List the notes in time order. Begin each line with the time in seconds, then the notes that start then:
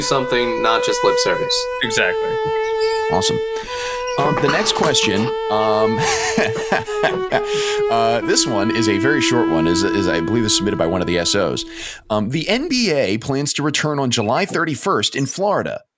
0.00 B4
1.82 A4
3.66 B4
4.58 A4
6.85 G#4
7.07 F#4
7.32 G#4
8.19 E4